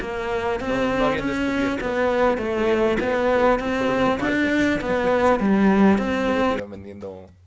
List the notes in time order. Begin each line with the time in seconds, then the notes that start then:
0.00 A#3
0.59 C4
1.18 C#4
1.80 B3
2.37 A3
2.99 B3
3.59 C4
4.20 D4
4.81 B3
5.39 G3
5.98 C4